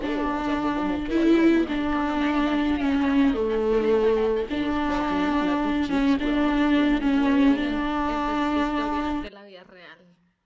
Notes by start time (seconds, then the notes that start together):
0.02 D4
1.10 E4
1.68 D4
2.80 C#4
3.34 A3
4.49 D4
5.89 C#4
6.20 D4
7.01 C#4
7.56 D4